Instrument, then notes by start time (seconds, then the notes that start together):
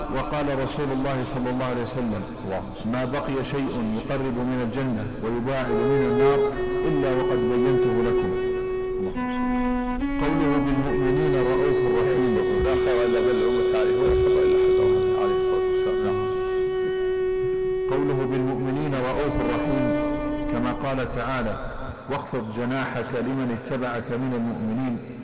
viola
0.00 D#4
5.65 G#4
6.53 F#4
9.13 B3
9.99 C#4
10.87 F#4
19.13 D4